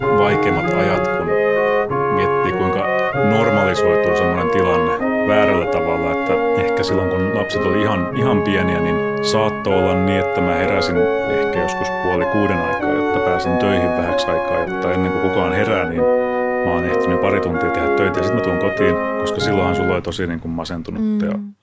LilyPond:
<<
  \new Staff \with { instrumentName = "trumpet" } { \time 4/4 \tempo 4 = 96 f''2 dis''4 cis''4~ | cis''8 dis''8 f''4 dis''4 cis''4 | dis''4 f''2 dis''4~ | dis''4 cis''2~ cis''8 f''8~ |
f''4. fis''4 a''4 gis''8~ | gis''8 fis''4 gis''2 fis''8~ | fis''4. dis''2~ dis''8 | f''4 dis''2 f''4 | }
  \new Staff \with { instrumentName = "horn" } { \time 4/4 gis'4 cis''4 c''4 gis'4 | ais'8 c''8 cis''4 c''4 ais'4 | gis'2 ais'2 | gis'2.~ gis'8 cis''8~ |
cis''1 | b'8 a'4 dis''4 cis''4 ais'8~ | ais'4. fis'2~ fis'8 | f'4 ais'4 gis'2 | }
  \new Staff \with { instrumentName = "trombone" } { \time 4/4 f'8 fis'8 gis'4. fis'8 f'4 | fis'4 gis'4. fis'8 f'4 | dis'4 cis'2. | c'4 gis2~ gis8 gis'8~ |
gis'4. cis'4 fis'4 f'8~ | f'8 fis'2 f'4 cis'8~ | cis'4. b4. c'4 | cis'2 c'4 gis4 | }
  \new Staff \with { instrumentName = "tuba" } { \time 4/4 cis8 dis8 f8 fis8 gis4 cis4 | fis4 cis4 gis4 ais4 | c'4 cis'4 ais4 fis4 | gis4 cis2~ cis8 cis'8~ |
cis'4 b8 a8 gis8 fis4 cis'8~ | cis'8 d'8 cis'8 b4 cis'4 fis8~ | fis4. b4. ais4~ | ais8 gis8 fis4 gis4 cis4 | }
>>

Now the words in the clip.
vaikeimmat ajat, kun miettii, kuinka normalisoituu semmoinen tilanne, väärällä tavalla, että ehkä silloin kun lapset oli ihan, ihan pieniä, niin saattoi olla niin, että mä heräsin ehkä joskus puoli kuuden aikaa, jotta pääsin töihin vähäksi aikaa, jotta ennen kuin kukaan herää, niin mä oon ehtinyt pari tuntia tehdä töitä ja sitten mä tuun kotiin, koska silloinhan sulla oli tosi niin kuin masentunut mm, ja